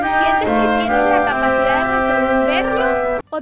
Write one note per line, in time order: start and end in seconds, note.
0.00 0.85 D#4
0.00 0.44 D#4
0.00 0.43 G4
0.00 0.45 G5
0.45 0.88 A3
0.45 0.87 C5
0.45 1.31 F5
0.87 1.30 B3
0.87 1.30 D4
0.87 3.21 G4
1.31 2.76 C4
1.31 3.00 C4
1.31 2.58 E5
2.58 2.77 D5
2.76 3.18 B3
2.76 3.20 E5
3.00 3.21 B3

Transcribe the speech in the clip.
¿sientes que tienes la capacidad de resolverlo o